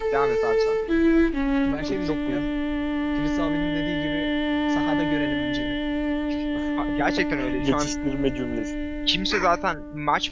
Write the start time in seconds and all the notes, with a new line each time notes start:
0.00 A4
0.88 E4
1.33 C#4
1.80 D4